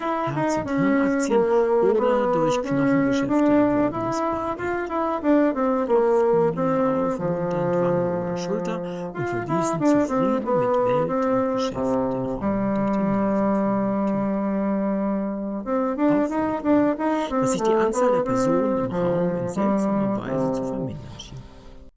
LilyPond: \new Staff \with { instrumentName = "bassoon" } { \time 4/4 \tempo 4 = 92 e'8 dis'8 cis'4 ais4 b4 | cis'4 d'4 e'4 f'8 e'8 | d'8 c'8 ais4 c'4 f4~ | f2 f'8 e'8 d'8 c'8 |
b4 c'4 c4 g4~ | g1 | c'8 d'8 dis'8 d'8 dis'8 c'8 a8 b8 | c'4 f4 g4 c4 | }